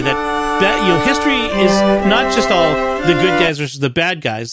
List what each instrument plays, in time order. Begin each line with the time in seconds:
0.00 cello D4, saxophone A4, viola D5, violin F#5
1.48 cello G3, saxophone G4, viola C5, violin D5
1.76 viola B4
2.00 cello C4, viola C5, violin E5
2.97 cello D4, saxophone F4, violin F5
3.25 viola B4